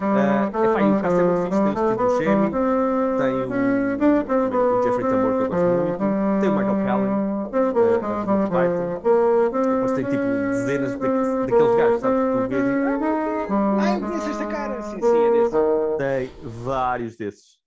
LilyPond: \new Staff \with { instrumentName = "bassoon" } { \time 4/4 \tempo 4 = 120 g4 a8 g8 f4 g8 a8 | b8 g8 c'2 cis'4 | d'8 c'8 b4 c'4 f4 | g2. c'8 ais8 |
gis8 g8 f4 ais4 c'4 | cis'2 c'4 ais4 | c'4 cis'4 dis'4 g4 | gis2 ais4 dis4 | }